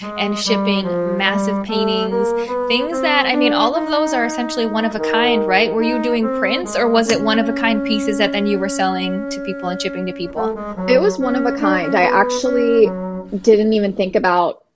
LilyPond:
\new Staff \with { instrumentName = "bassoon" } { \time 4/4 \tempo 4 = 145 gis4 g4 f4 g4 | a4 ais4 b4 c'4 | d'4 dis'2. | dis2 dis'4 c'4 |
gis4 cis'2.~ | cis'1~ | cis'4 a8 gis8 fis4 cis'4 | d'8 cis'8 b4 cis'4 fis4 | }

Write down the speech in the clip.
and shipping massive paintings, things that, I mean, all of those are essentially one of a kind, right? Were you doing prints or was it one of a kind pieces that then you were selling to people and shipping to people? It was one of a kind. I actually didn't even think about